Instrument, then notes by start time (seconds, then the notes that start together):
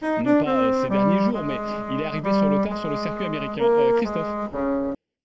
bassoon
0.01 D#4
0.24 D4
0.45 C4
0.89 G3
1.32 G#3
2.22 G3
2.68 G#3
3.58 A#3
4.03 G#3
4.52 C#3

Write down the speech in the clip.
Non pas euh, ces derniers jours, mais il est arrivé sur le tard sur le circuit américain. Euh, Christophe